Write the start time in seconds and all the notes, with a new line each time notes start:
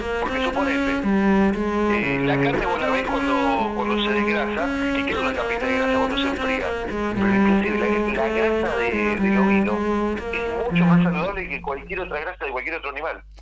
0.00 A#3
0.28 C4
0.54 C#4
1.03 G3
1.54 G#3
2.02 C#3
2.59 A#3
2.79 C4
3.07 C#4
3.58 G#3
4.58 C#4
5.15 C4
5.35 A#3
5.60 C4
6.10 C#4
6.37 C4
6.61 A#3
6.90 G#3
7.15 G3
7.64 G#3
8.16 A3
8.66 A#3
8.91 G#3
9.18 G3
9.66 G#3
10.18 A#3
10.70 F3